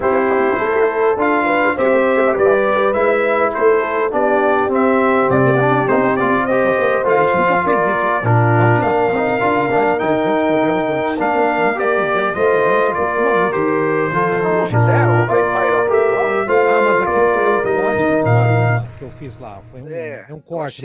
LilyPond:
<<
  \new Staff \with { instrumentName = "trumpet" } { \time 4/4 \tempo 4 = 102 c''2 f''4 e''4 | d''4 e''4 c''4 d''4 | e''4 d''4 c''8 d''8 dis''4 | f''4 d''4 ais'4 f''4~ |
f''4 g''2 f''4 | d''4 dis''4 d''4 c''4~ | c''4 ais'4 d''4 e''4 | f''4 d''4 dis''4 f''4 | }
  \new Staff \with { instrumentName = "horn" } { \time 4/4 g'4 a'4. b'8 c''4 | b'2 a'4 g'4~ | g'2. c''4~ | c''4 ais'4 f'4 ais'4~ |
ais'1~ | ais'4 c''4 ais'2 | a'4 f'4 ais'2 | c''4 ais'2. | }
  \new Staff \with { instrumentName = "trombone" } { \time 4/4 e'2 f'4 g'4~ | g'4 e'2 d'4 | c'4. d'8 dis'8 f'8 g'4 | f'2 d'4. dis'8 |
f'8 d'8 dis'2 d'4 | g'4 f'2 g'4 | f'8 dis'8 d'4 f'4 g'4 | f'2 dis'2 | }
  \new Staff \with { instrumentName = "tuba" } { \time 4/4 c'4 a4 d'4 c'4 | g4 gis4 a4 b4 | c'4 c4 c'4. ais8 | a8 f8 ais4 ais,4 ais8 c'8 |
d'8 ais8 dis'2 ais4~ | ais4 a4 ais4 dis4 | f4 ais,4 ais4 a8 g8 | a4 ais8 gis8 g8 dis8 ais,4 | }
>>